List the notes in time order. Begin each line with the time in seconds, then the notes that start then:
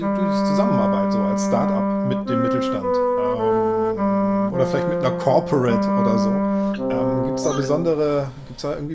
0.00 G3
2.24 C4
2.80 B3
3.37 A3
3.95 G3
4.51 F3
5.67 G3
6.76 C3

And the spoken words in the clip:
die Zusammenarbeit so als Startup mit dem Mittelstand? Ähm, oder vielleicht mit einer Corporate oder so? Ähm, gibt es da besondere, gibt's da irgendwie